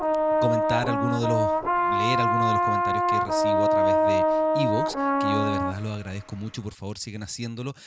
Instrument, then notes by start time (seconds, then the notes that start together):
trombone
0.00 D#4
0.84 C#4
1.21 D#4
1.65 F4
3.27 D#4
4.92 C#4